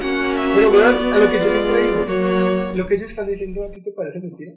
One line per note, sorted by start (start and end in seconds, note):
0.00 0.68 A#3
0.00 0.70 C#4
0.00 1.38 F#4
0.00 0.34 F#5
0.35 0.70 E5
0.68 2.06 B3
0.68 1.39 B3
0.68 2.07 D5
1.38 2.07 G#3
1.38 2.06 F4
2.06 2.75 F#3
2.06 2.76 A#3
2.06 2.75 F#4
2.06 2.76 C#5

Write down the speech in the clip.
¿qué Pero weón, a lo que yo siempre digo, lo que ellos están diciendo a ti te parece mentira.